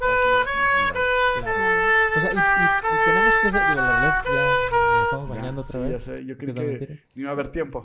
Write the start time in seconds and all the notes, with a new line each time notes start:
0.00 B4
0.45 C#5
0.94 B4
1.45 A4
2.35 G4
2.83 A4
3.52 G4
3.76 F#4
4.24 B4
4.71 A#4